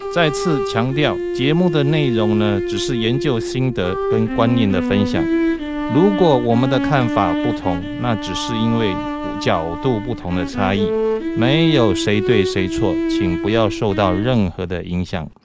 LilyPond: \new Staff \with { instrumentName = "viola" } { \time 4/4 \tempo 4 = 134 g'2 f'2~ | f'1~ | f'8 g'4 c'4 b4 e'8~ | e'8 d'2 cis'4 d'8~ |
d'4 cis'8 d'2~ d'8~ | d'2. cis'8 b8 | a4 e'2 fis'4 | e'2. dis'4 | }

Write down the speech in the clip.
再次强调，节目的内容呢，只是研究心得跟观念的分享。如果我们的看法不同，那只是因为角度不同的差异。没有谁对谁错，请不要受到任何的影响。